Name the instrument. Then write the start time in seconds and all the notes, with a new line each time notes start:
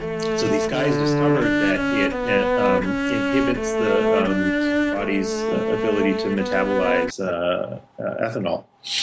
cello
0.00 A3
0.71 D3
1.41 D4
1.76 C#4
2.11 B3
2.84 C#4
3.55 A3
4.26 D4
4.97 A3
6.37 B3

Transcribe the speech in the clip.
so these guys discovered that it uh, um, inhibits the um, body's uh, ability to metabolize uh, uh, ethanol.